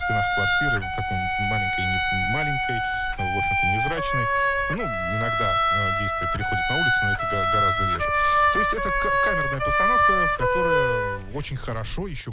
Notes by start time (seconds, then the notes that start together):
0.00 F5
0.81 F#5
3.17 G5
3.95 C#5
4.78 E5
6.39 F#5
7.18 E5
7.99 D5
8.76 C#5
9.59 D5
10.39 B4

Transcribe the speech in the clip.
стенах квартиры, в такой маленькой, не- маленькой, э, в общем-то, невзрачной. Ну, иногда э, действие переходит на улицу, но это гораздо реже. То есть это камерная постановка, которая очень хорошо еще